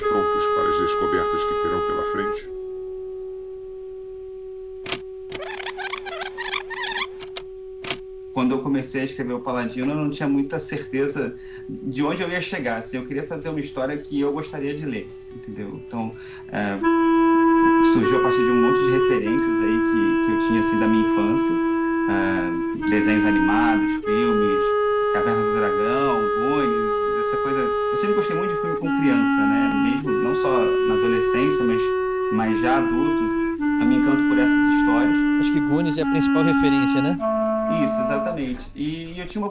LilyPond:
\new Staff \with { instrumentName = "clarinet" } { \time 4/4 \tempo 4 = 50 gis'2 fis'2~ | fis'1~ | fis'1~ | fis'2 e'4 fis'4 |
e'2. dis'4 | gis'1 | cis'4 fis'2 e'4 | d'2 cis'4 a4 | }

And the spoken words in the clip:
prontos para as descobertas que terão pela frente? Quando eu comecei a escrever o Paladino, eu não tinha muita certeza de onde eu ia chegar. Assim, eu queria fazer uma história que eu gostaria de ler, entendeu? Então, é, surgiu a partir de um monte de referências aí que, que eu tinha assim da minha infância, uh, desenhos animados, filmes, Caverna do Dragão, Goonies, essa coisa. Eu sempre gostei muito de filme com criança, né? Mesmo não só na adolescência, mas, mas já adulto. Eu me encanto por essas histórias. Acho que Goonies é a principal referência, né? Isso, exatamente. E eu tinha uma